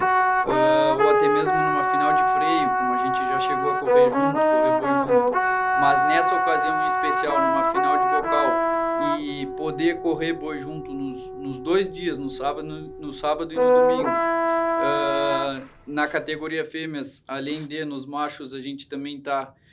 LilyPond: \new Staff \with { instrumentName = "trombone" } { \time 4/4 \tempo 4 = 124 fis'4 dis'4 gis'4 fis'4~ | fis'1 | b8 cis'8 dis'4 cis'8 b8 fis'4~ | fis'2. e'4 |
fis'4 e'2 fis'4~ | fis'1~ | fis'1 | b4 e'2. | }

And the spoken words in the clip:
uh, ou até mesmo numa final de freio, como a gente já chegou a correr junto, correr boi junto, mas nessa ocasião em especial, numa final de bocal e poder correr boi junto nos, nos dois dias, no sábado, no, no sábado e no domingo, Uh, na categoria fêmeas, além de nos machos, a gente também está